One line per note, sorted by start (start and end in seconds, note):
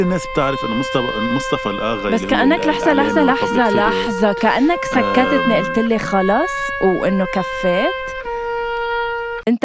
0.00 2.35 C5
2.37 4.72 A#4
4.72 5.89 C5
5.90 7.06 C#5
7.06 8.24 C5
8.24 9.41 A#4